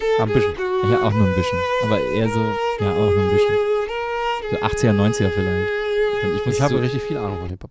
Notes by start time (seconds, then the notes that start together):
0.00 A4
0.27 G#4
0.58 F#4
1.10 B4
2.24 A#4
2.78 G#4
3.87 A#4
4.42 G#4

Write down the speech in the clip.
Ein bisschen. Ja, auch nur ein bisschen. Aber eher so, ja, auch nur ein bisschen. So 80er, 90er vielleicht. Dann ich muss Ich habe so, richtig viel Ahnung von Hip-Hop.